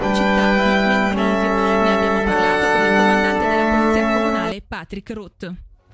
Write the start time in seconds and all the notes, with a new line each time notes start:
0.00 G3 D4 B4 G5
0.57 E4
1.12 C#4 A4 E5
2.26 F#3 D4 F#5
2.80 G3
3.41 A3 E5
3.95 C#4